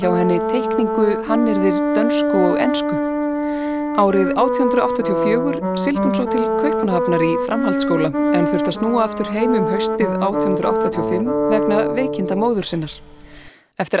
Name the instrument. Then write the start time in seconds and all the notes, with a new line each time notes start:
bassoon
0.00 A3
1.25 D4
4.07 C#4
4.36 B3
4.99 E3
5.60 F#3
5.93 G3
6.24 A3
6.88 B3
7.48 C#4
8.11 D4
8.74 G#3
9.36 A3
9.99 F#3
10.30 D3
10.60 A3
10.91 A2
11.23 D3